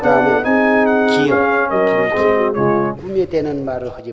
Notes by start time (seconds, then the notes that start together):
0.00 B3 D4 B4 F#5
0.24 A4
0.43 C4 D#4 G#4 G#5
0.85 F#5
1.25 C#4 F5
1.69 F#3 A#4 D#5
2.11 G#3 C4 G#4
2.36 F#4
2.54 C#3 G#3 F4 C#5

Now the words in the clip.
다음에 기여, 불기여, 꿈에 대는 말을 하지